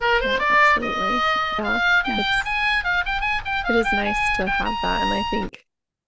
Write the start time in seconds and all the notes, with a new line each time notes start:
0.01 A#4
0.20 C5
0.39 D5
0.81 D#5
1.63 F5
2.04 G5
2.45 G#5
2.84 F5
3.05 G5
3.20 G#5
3.45 G5
3.64 F5
3.84 G5
4.04 G#5
4.46 G5
4.64 A#5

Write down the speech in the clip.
Yeah, absolutely. Yeah. Yeah. It's it is nice to have that. And I think